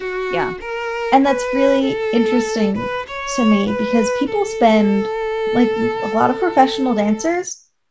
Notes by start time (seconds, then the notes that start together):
0.00 F#4
0.60 A#4
1.24 B4
1.81 A4
2.75 B4
3.07 C#5
3.66 B4
4.26 A4